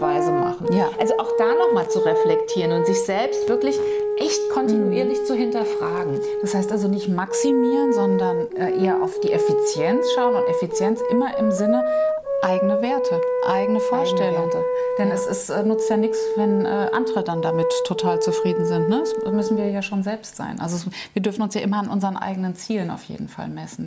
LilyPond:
\new Staff \with { instrumentName = "horn" } { \time 4/4 \tempo 4 = 97 f'4 ais'8 a'8 ais'4 a'4 | ais'4 gis'2.~ | gis'2.~ gis'8. ais'16~ | ais'4.~ ais'16 fis'4 gis'4 b'16~ |
b'4~ b'16 a'8 b'8 cis''8 dis''4 cis''16~ | cis''8. b'2.~ b'16~ | b'4 a'2. | b'4 a'2. | }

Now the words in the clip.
Weise machen. Ja. Also auch da nochmal zu reflektieren und sich selbst wirklich echt kontinuierlich mhm. zu hinterfragen. Das heißt also nicht maximieren, sondern äh, eher auf die Effizienz schauen und Effizienz immer im Sinne eigene Werte, eigene Vorstellungen. Denn ja. es ist, äh, nutzt ja nichts, wenn äh, andere dann damit total zufrieden sind. Ne? Das müssen wir ja schon selbst sein. Also wir dürfen uns ja immer an unseren eigenen Zielen auf jeden Fall messen.